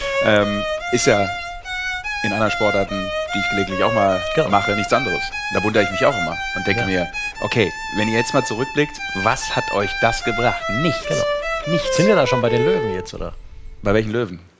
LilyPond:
\new Staff \with { instrumentName = "violin" } { \time 4/4 \tempo 4 = 147 cis''4 dis''4 f''2 | fis''4 gis''4 f''4 dis''4 | f''4 cis''4 dis''4 f''4 | g''4 gis''4 f''8 e''8 f''8 g''8~ |
g''4. gis''8 a''2~ | a''2 g''4 a''4 | g''4 f''4 e''4 d''4 | e''8 d''8 c''4 b'8 a'4. | }